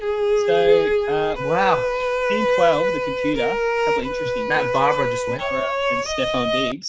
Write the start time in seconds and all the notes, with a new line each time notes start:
0.00 G#4
1.35 B4
3.34 A#4
4.03 B4
5.39 C#5
6.05 D#5